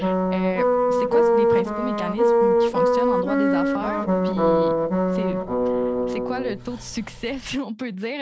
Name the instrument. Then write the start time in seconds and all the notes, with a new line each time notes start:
bassoon
0.00 F#3
0.54 B3
1.10 A#3
1.64 G#3
2.16 A#3
2.72 B3
3.24 C#4
3.80 G#3
4.06 F#3
4.36 E3
4.89 F#3
5.45 B2